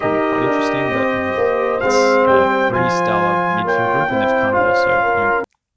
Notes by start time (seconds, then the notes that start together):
0.00 D#4 G4 A#4 D#5
0.44 D4
0.89 C4 C5
1.36 A#3
1.80 G#3 C4 F5
2.27 G3 G5
2.72 F3 F4 G#5
3.63 A#3 C#5 G5
4.09 C4 E4 C5
4.52 C#4 F4 F5
5.03 A#4